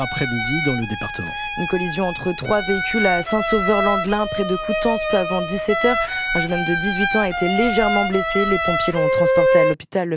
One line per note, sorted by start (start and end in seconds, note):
0.00 0.81 F#5
0.81 2.43 G#5
2.44 3.25 F#5
3.25 4.07 E5
4.08 5.68 D#5
5.68 6.07 E5
6.07 6.48 F#5
6.48 7.29 G5
7.30 8.12 F5
8.12 8.93 E5
8.94 9.74 C5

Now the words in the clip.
après-midi dans le département. Une collision entre trois véhicules à Saint-Sauveur-Landelin près de Coutances peu avant 17h. Un jeune homme de 18 ans a été légèrement blessé. Les pompiers l'ont transporté à l'hôpital